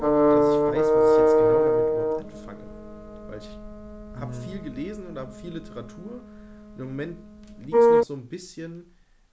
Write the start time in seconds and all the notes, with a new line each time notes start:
0.00 D3
0.74 D#3
2.19 G#3
7.71 A#3